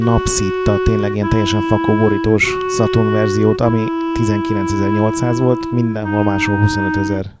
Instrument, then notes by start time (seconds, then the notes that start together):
clarinet
0.00 F#4
1.20 E4
2.41 F#4
3.60 E4
6.00 D#4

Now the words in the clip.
napszitta, tényleg ilyen teljesen fakó borítós Saturn verziót, ami 19.800 volt, mindenhol máshol 25.000